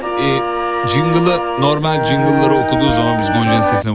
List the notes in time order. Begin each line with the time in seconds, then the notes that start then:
0.00 A#3 F4 D5 A#5
1.82 D#3 D#4 A#4 G5
2.60 D#4
2.83 F5
3.03 G5
3.23 D4
3.43 C4 D4 D5
3.63 B3